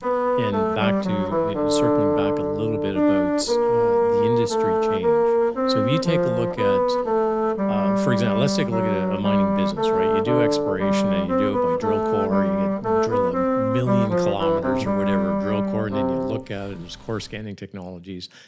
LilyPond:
\new Staff \with { instrumentName = "bassoon" } { \time 4/4 \tempo 4 = 117 b4 a8 g8 fis8 e8 d4~ | d4.~ d16 d'4 ais4~ ais16~ | ais8. a4 ais4 c'4 f16~ | f8. b4 a4 g4~ g16~ |
g4 fis4 g4 a4 | d4 g4 c'8 b8 a4 | g4 a8 b8 c'4 g8 f8 | e8 c8 g2 c4 | }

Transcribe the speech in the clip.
and back to know, circling back a little bit about uh, the industry change. So if you take a look at uh, for example, let's take a look at a, a, mining business, right? You do exploration and you do it by drill core. You get drill a million kilometers or whatever drill core, and then you look at it. There's core scanning technologies.